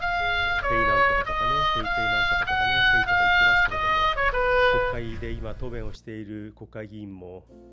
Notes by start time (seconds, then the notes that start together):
0.00 F5
0.62 C#5
1.25 D#5
1.83 F5
2.46 F#5
3.06 F5
3.70 D#5
4.16 C#5
4.32 B4